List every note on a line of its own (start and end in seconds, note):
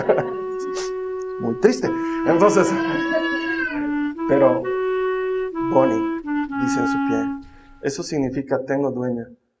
0.00 1.82 F#4
1.82 3.67 E4
3.68 4.14 D4
4.15 4.61 E4
4.61 5.51 F#4
5.51 6.21 E4
6.23 6.46 D4
6.47 7.39 C#4